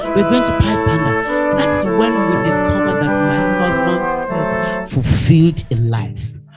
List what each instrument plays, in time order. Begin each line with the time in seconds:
0.00 bassoon G#3, clarinet E4, oboe B4, flute E5
0.62 bassoon A3, oboe A4, flute C#5
1.23 bassoon B3, clarinet D4, flute D5
1.55 oboe G#4
1.84 bassoon A3, clarinet E4, oboe A4, flute C#5
2.12 bassoon G3
2.42 bassoon F#3, clarinet D4, flute D5
2.77 bassoon D3
3.04 bassoon G3, oboe G4, flute B4
3.35 bassoon F#3
3.65 bassoon E3, clarinet C4, flute C5
3.95 clarinet B3
4.26 bassoon F#3, clarinet A3, oboe A4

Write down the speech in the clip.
We're going to Pathfinder. That's when we discovered that my husband felt fulfilled in life.